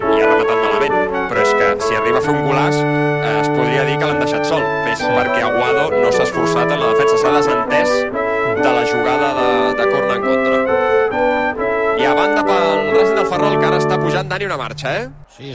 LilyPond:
<<
  \new Staff \with { instrumentName = "trumpet" } { \time 4/4 \tempo 4 = 135 a'8 b'8 cis''4 d''8 fis''8 e''4 | cis''4 fis''2.~ | fis''4.~ fis''16 g''8 a''4 g''8.~ | g''16 fis''4 e''8 d''8 cis''8 d''8 cis''8.~ |
cis''16 a'4 d''4 e''4 fis''8.~ | fis''4 d''2 e''4 | fis''4 g''4 e''4 fis''4 | e''2 d''2 | }
  \new Staff \with { instrumentName = "horn" } { \time 4/4 e'4 a'2 b'4 | a'1~ | a'2.~ a'16 b'8 cis''16~ | cis''16 d''8 cis''8 b'8 a'8 gis'4 a'8.~ |
a'4~ a'16 b'4 a'4.~ a'16~ | a'4 g'4 b'4 c''4~ | c''4 b'4 a'2 | b'4 a'8 g'8 fis'2 | }
  \new Staff \with { instrumentName = "trombone" } { \time 4/4 cis'8 d'8 e'4 d'8 cis'8 b4 | e'4 d'2.~ | d'2~ d'16 e'4 d'8 e'16~ | e'16 fis'4 b4 e'4.~ e'16~ |
e'16 fis'8 e'8 d'8 g'8 e'4 d'8.~ | d'2 g'2 | a'4 d'4 e'4 d'4~ | d'4 cis'4 a2 | }
  \new Staff \with { instrumentName = "tuba" } { \time 4/4 a4. gis8 fis4 gis4 | a4 d2.~ | d4~ d16 d'4 cis'4 b8.~ | b8. a8 gis8 fis8 e4 a8.~ |
a16 d'8 cis'8 b4 cis'4 d'8.~ | d'4 b4 g4 c'4 | b8 a8 b4 cis'4 d'4 | g4 a4 d2 | }
>>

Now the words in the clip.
i ha rematat malament, però és que si arriba a fer un golàs eh, es podria dir que l'han deixat sol, és sí. perquè Aguado no s'ha esforçat en la defensa, s'ha desentès Mm. de la jugada de, de corna en contra. I a banda pel Racing del Ferrol, que ara està pujant Dani una marxa, eh? Sí,